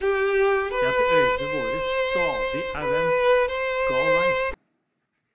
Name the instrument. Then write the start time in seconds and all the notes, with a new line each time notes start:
violin
0.01 G4
0.70 B4
1.37 C5
2.80 B4
3.48 C5